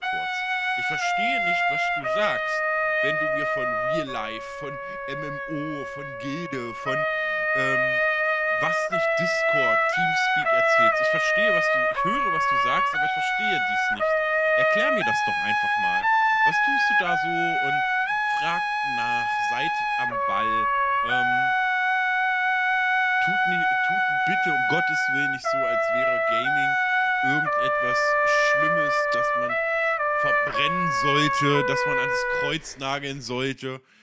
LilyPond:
\new Staff \with { instrumentName = "trumpet" } { \time 4/4 \tempo 4 = 59 fis''4 f''4 dis''2 | cis''2~ cis''8. dis''4~ dis''16~ | dis''8. e''4 fis''8 e''8 dis''4 cis''16~ | cis''8. fis''4 dis''4 gis''4 a''16~ |
a''16 gis''8 fis''4 gis''2 cis''16~ | cis''8. fis''2.~ fis''16~ | fis''4 e''4 fis''4 d''4~ | d''4 e''8 d''8 cis''4 b'4 | }